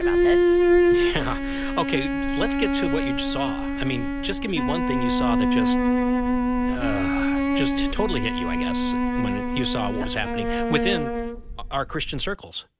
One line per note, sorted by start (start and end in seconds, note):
0.00 1.13 F4
1.15 4.54 C#4
4.54 6.80 B3
6.80 7.93 C#4
7.96 10.22 B3
10.22 11.35 A#3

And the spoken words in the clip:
about this. Yeah. Okay, let's get to what you saw. I mean, just give me one thing you saw that just uh just totally hit you, I guess, when you saw what was happening within our Christian circles.